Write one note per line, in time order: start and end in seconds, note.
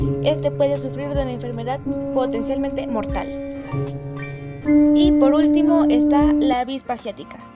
0.00 1.85 C#3
1.85 3.72 C#4
3.72 4.64 C#3
4.64 6.52 D4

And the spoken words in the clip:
este puede sufrir de una enfermedad potencialmente mortal. Y por último está la avispa asiática,